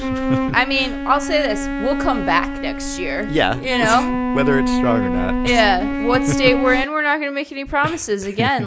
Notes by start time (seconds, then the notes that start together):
0.00 C4
0.53 C#4
3.68 B3
5.78 C#4